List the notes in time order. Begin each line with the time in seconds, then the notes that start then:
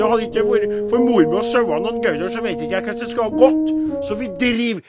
0.00 A#3
0.33 G#3
0.92 A#3
3.31 D#4
3.88 C#4